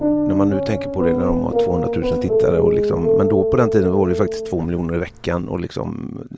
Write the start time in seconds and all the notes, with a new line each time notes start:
0.00 D4
0.49 C#4
0.98 B3
1.52 A#3
2.01 B3
2.27 A3
2.52 G#3
3.02 A3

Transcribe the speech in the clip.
när man nu tänker på det när de har 200 000 tittare, och liksom, men då på den tiden var det faktiskt två miljoner i veckan och liksom,